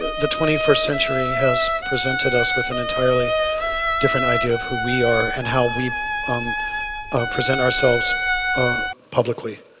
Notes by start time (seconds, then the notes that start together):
0.00 D#5
0.92 E5
1.81 F#5
2.71 D#5
3.59 E5
4.49 F#5
5.41 G#5
7.17 F#5